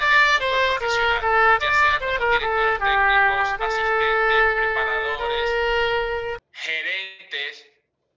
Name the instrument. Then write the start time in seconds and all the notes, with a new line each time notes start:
oboe
0.00 D5
0.40 C5
0.80 A#4
1.21 A4
1.60 D5
2.00 C5
2.19 A#4
2.41 A4
2.79 G4
3.58 A4
5.18 A#4